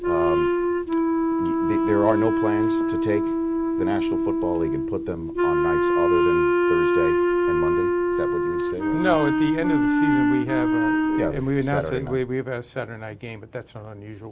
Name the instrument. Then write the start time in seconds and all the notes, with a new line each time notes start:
clarinet
0.00 F4
0.85 E4
5.35 F4
8.77 D#4
9.60 D4
10.45 D#4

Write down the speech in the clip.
Um, there are no plans to take the National Football League and put them on nights other than Thursday and Monday? Is that what you would say right no, now? at the end of the season we have, uh, yeah, and we announced it, we, we have a Saturday night game, but that's not unusual.